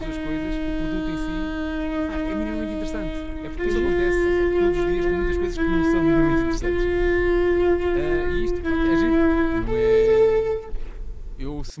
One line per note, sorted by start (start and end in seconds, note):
0.00 3.56 D#4
3.57 5.56 F4
5.56 6.57 E4
6.62 8.63 F4
8.63 9.65 E4
9.67 10.68 A4